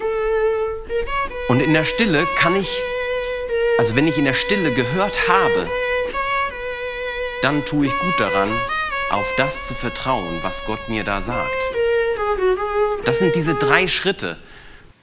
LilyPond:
\new Staff \with { instrumentName = "viola" } { \time 4/4 \tempo 4 = 138 a'2 ais'8 cis''8 b'4~ | b'4 cis''4 b'2 | ais'4 b'2. | ais'4 b'4 cis''4 b'4~ |
b'2 cis''4 b'8 cis''8 | dis''8 cis''8 c''4 cis''2~ | cis''2 c''4 ais'4 | gis'8 fis'8 gis'4 ais'4 gis'4 | }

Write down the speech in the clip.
Und in der Stille kann ich, also wenn ich in der Stille gehört habe, dann tue ich gut daran, auf das zu vertrauen, was Gott mir da sagt. Das sind diese drei Schritte,